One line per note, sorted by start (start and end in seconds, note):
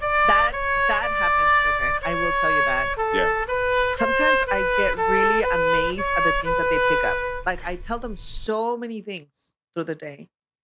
0.00 0.50 D5
0.52 1.01 C#5
1.01 2.00 D5
2.01 2.97 C#5
2.97 3.46 A4
3.48 3.97 B4
3.98 4.47 C5
4.47 4.96 B4
4.96 5.42 A4
5.42 5.92 B4
5.97 6.44 C#5
6.44 7.44 B4